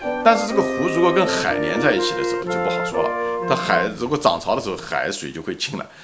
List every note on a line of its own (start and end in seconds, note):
0.00 0.50 B3
0.00 0.50 D4
0.00 0.50 D5
0.00 0.24 G5
0.26 0.48 F5
0.48 1.47 C4
0.48 1.22 G4
0.48 1.47 C5
0.48 1.45 D#5
1.23 1.47 A4
1.47 1.71 D4
1.47 2.43 F4
1.47 2.44 A#4
1.47 1.96 D5
1.74 1.94 D#4
1.94 2.42 F4
1.94 2.46 C5
2.42 2.90 F3
2.42 2.94 A4
2.42 2.92 C5
2.42 2.92 F5
2.91 3.40 A#3
2.91 3.91 F4
2.91 3.64 A#4
2.91 3.41 D5
3.40 3.88 F3
3.40 3.90 C5
3.64 3.88 A4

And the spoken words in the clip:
但是这个湖如果跟海连在一起的时候就不好说了。它海如果涨潮的时候，海水就会进来；